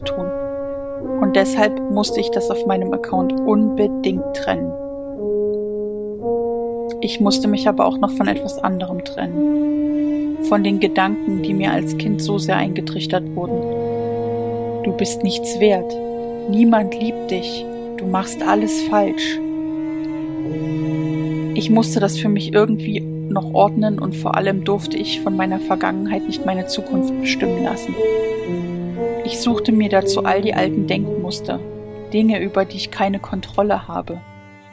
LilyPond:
\new Staff \with { instrumentName = "tuba" } { \time 4/4 \tempo 4 = 58 cis'4 c'4 ais4 c'4 | cis'4 gis4 ais4 c'4 | cis'4 d'4 dis'4 dis4~ | dis4 ais2.~ |
ais4.~ ais16 dis'2 dis16~ | dis1 | dis'4. cis'8 c'8 ais8 a8 f8 | ais8 gis8 g8 dis8 gis2 | }